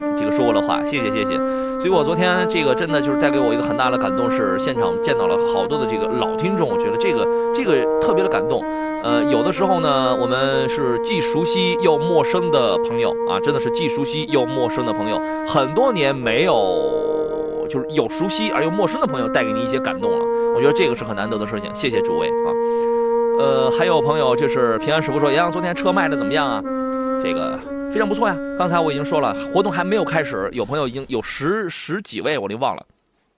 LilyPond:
\new Staff \with { instrumentName = "bassoon" } { \time 4/4 \tempo 4 = 63 d'4 c'4 a4 d'4 | c'4 ais4 a4 ais4 | dis4 dis'8 d'8 c'4 ais4~ | ais2. dis'4~ |
dis'4 dis2 dis'4 | c'4 ais4 gis4 ais4~ | ais2 dis'4 cis'4 | c'4 cis'2. | }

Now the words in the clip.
这个说过的话，谢谢谢谢。所以我昨天这个真的就是带给我一个很大的感动，是现场见到了好多的这个老听众，我觉得这个这个特别的感动。呃，有的时候呢，我们是既熟悉又陌生的朋友啊，真的是既熟悉又陌生的朋友，很多年没有，就是有熟悉而又陌生的朋友带给你一些感动了，我觉得这个是很难得的事情，谢谢诸位啊。呃，还有朋友，这是平安师傅说，杨洋昨天车卖的怎么样啊？这个非常不错呀。刚才我已经说了，活动还没有开始，有朋友已经有十十几位，我就忘了。